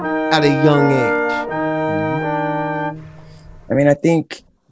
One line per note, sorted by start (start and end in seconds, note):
0.00 0.73 D#4
0.00 0.74 D#4
0.00 2.93 A#4
0.00 0.72 G5
0.72 1.48 A#3
0.72 1.47 D4
0.72 1.45 F5
1.48 2.95 D#3
1.48 2.21 D#4
1.48 2.96 G5
2.22 2.95 D4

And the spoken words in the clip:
at a young age. Mm-hmm. I mean, I think